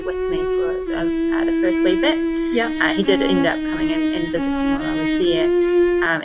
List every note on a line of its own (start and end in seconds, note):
0.00 0.86 F#4
0.86 2.60 E4
2.60 3.03 D#4
3.04 3.47 C#4
3.47 4.34 D#4
4.36 4.79 C#4
4.79 5.23 D#4
5.24 6.06 F4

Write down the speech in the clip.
with me for uh, uh, the first wee bit. yeah, Uh, he did end up coming in and visiting while I was there. Um,